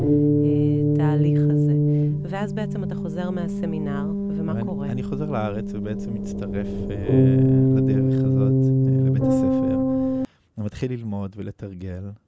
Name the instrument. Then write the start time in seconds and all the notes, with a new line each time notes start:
tuba
0.00 D3
2.10 G3
7.09 C3
9.20 C4